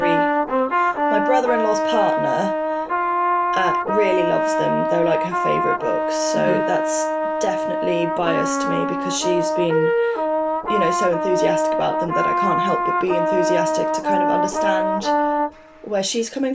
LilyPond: \new Staff \with { instrumentName = "trombone" } { \time 4/4 \tempo 4 = 124 d'4 c'8 f'8 d'4 dis'4~ | dis'2 f'2 | dis'2. f'4 | dis'1~ |
dis'4 cis'2 dis'4 | ais'4 dis'4 f'4 dis'4~ | dis'4 f'2 dis'4~ | dis'4 d'4 dis'4 d'4 | }